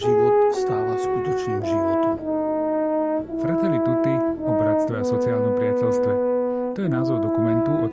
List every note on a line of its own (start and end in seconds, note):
0.01 0.54 G#4
0.54 1.62 F#4
1.62 2.16 E4
2.17 3.26 D#4
3.28 4.37 E4
4.37 4.90 D#4
4.90 6.81 B3
6.82 7.91 E4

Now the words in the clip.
život stáva skutočným životom. Fratelli Tutti o bratstve a sociálnom priateľstve– to je názov dokumentu od